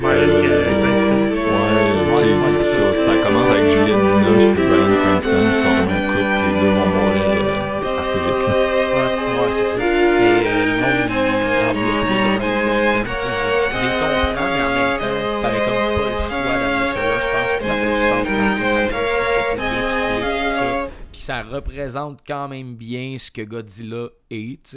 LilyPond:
<<
  \new Staff \with { instrumentName = "violin" } { \time 4/4 \tempo 4 = 92 d''2 cis''4 d''4~ | d''2. e''4 | fis''4 g''4 d''2 | dis''2. f''4 |
g''4 gis''4 ais''4 gis''4 | fis''2 f''4 dis''4~ | dis''4 f''4 g''4 gis''4 | g''4 f''4 gis''4 f''4 | }
  \new Staff \with { instrumentName = "violin" } { \time 4/4 a'4 ais'4 a'2~ | a'4 g'8 a'8 b'8 a'8 g'4 | a'4 b'2. | c''2. ais'4~ |
ais'4 c''4 cis''4 c''4 | cis''4 dis''4 cis''4 c''4~ | c''4 cis''2 c''4 | ais'8 c''8 cis''4 dis''4. cis''8 | }
  \new Staff \with { instrumentName = "viola" } { \time 4/4 f'4 e'2 f'4~ | f'8 e'8 d'4 g'8 f'8 e'8 d'8 | c'4 d'2 g'4~ | g'2 gis'4 f'4 |
dis'1 | ais'4 gis'2.~ | gis'2 ais'4 dis'4~ | dis'4 ais'4 gis'2 | }
  \new Staff \with { instrumentName = "cello" } { \time 4/4 d'4 g4 a4 d4 | d'8 c'8 b8 a8 g4 c'8 b8 | a4 g2. | c'2. d'4 |
dis'8 d'8 c'8 ais8 gis8 g8 gis4 | ais4 c'4 cis'4 gis4~ | gis4 cis'4 ais4 gis4 | g8 gis8 ais4 c'4 cis'4 | }
>>